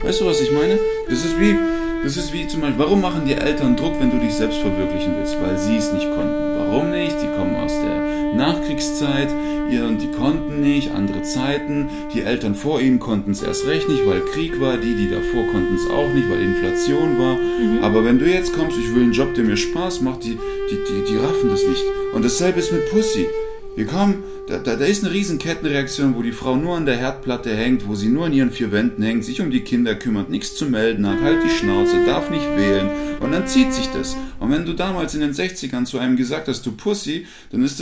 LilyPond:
\new Staff \with { instrumentName = "viola" } { \time 4/4 \tempo 4 = 56 a'4 e'4 d'2~ | d'1~ | d'1~ | d'8 g'4 f'2~ f'8~ |
f'2. g'4~ | g'4 a'4 g'2~ | g'1~ | g'4 e'8 f'8 d'4 c'4 | }